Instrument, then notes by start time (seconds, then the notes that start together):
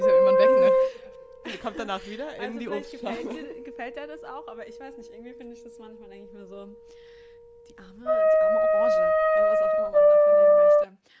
horn
0.00 C5
0.91 A#4
8.05 D#5
9.93 D5